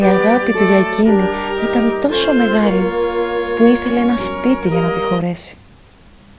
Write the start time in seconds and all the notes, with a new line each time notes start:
0.00 G3 B3 G4 D5
0.52 F#3 A3 A4
1.04 G3 D4 G4 A#4
1.57 D#4
2.07 A3 C#4 F4 C5
2.36 C4
2.60 A#3 C#5
3.88 C#4
4.16 F#3 A#4
4.69 G3 A#3 D#5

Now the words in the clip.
η αγάπη του για εκείνη ήταν τόσο μεγάλη που ήθελε ένα σπίτι για να τη χωρέσει.